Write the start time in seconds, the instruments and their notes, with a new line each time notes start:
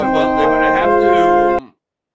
0.00 tuba C4, horn D#4, flute C5 G5
0.40 tuba A#3
0.80 tuba G#3, horn F4, flute F5